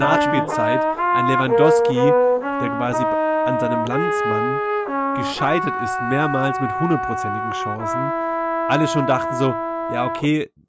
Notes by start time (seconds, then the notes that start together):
0.00 D4
0.51 D#4
0.97 F4
1.47 A#3
1.94 B3
2.40 C#4
2.92 D#4
3.90 G#4
4.87 C#4
5.38 F#4
7.79 E4